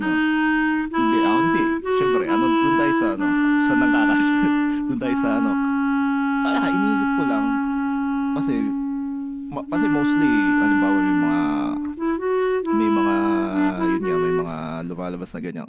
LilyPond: \new Staff \with { instrumentName = "clarinet" } { \time 4/4 \tempo 4 = 133 dis'2 e'2 | fis'4 e'2 d'4~ | d'2. cis'4~ | cis'1~ |
cis'1~ | cis'4. d'2~ d'8~ | d'2~ d'8 e'8 fis'4 | e'2 d'8 e'8 fis'4 | }